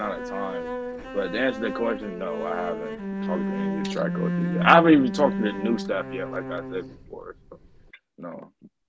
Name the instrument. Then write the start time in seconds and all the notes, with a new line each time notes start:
cello
0.00 B3
1.04 C4
2.01 A3
2.98 G3
3.95 F3
4.95 G3
5.89 C3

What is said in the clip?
out of time. But to answer the question, no, I haven't talked to any of the track coaches yet. I haven't even talked to the new staff yet, like I said before. So, no.